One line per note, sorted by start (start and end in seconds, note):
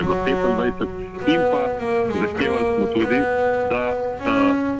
0.00 1.20 F#3
1.21 1.79 B3
1.79 2.08 A#3
2.08 2.38 G#3
2.40 3.00 A#3
3.02 4.19 B3
4.19 4.79 C#4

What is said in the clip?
je bila 25%, in pa zahtevali smo tudi, da uh,